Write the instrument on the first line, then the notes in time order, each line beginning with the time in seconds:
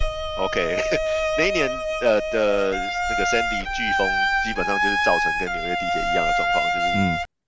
violin
0.00 D#5
2.71 F5
3.64 G5
4.55 G#5
5.46 F5